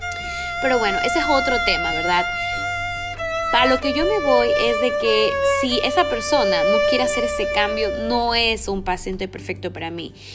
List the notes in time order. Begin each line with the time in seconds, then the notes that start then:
0.00 F5
3.18 E5
3.81 D5
5.04 C#5
5.69 D5